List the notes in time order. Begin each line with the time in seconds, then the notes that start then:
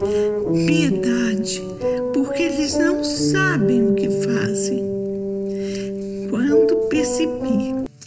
0.00 G#3
0.45 E3
0.89 F#3
1.81 B3
2.25 C#4
2.72 D4
3.16 D3
3.58 G3
6.49 A3
6.94 B3
7.39 C4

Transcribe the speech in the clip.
piedade, porque eles não sabem o que fazem. Quando percebi